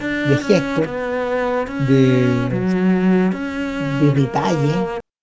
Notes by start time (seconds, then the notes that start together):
0.00 D4
0.41 C#4
0.84 B3
1.67 C#4
2.51 F#3
3.32 C#4
4.17 A#3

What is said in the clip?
de gestos, de, de detalle,